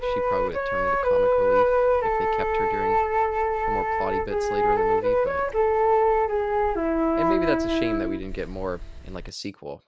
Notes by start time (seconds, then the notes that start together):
0.00 B4
0.53 C#5
1.03 B4
2.01 A4
4.29 G#4
4.76 A4
5.02 B4
5.25 C#5
5.53 A4
6.27 G#4
6.75 E4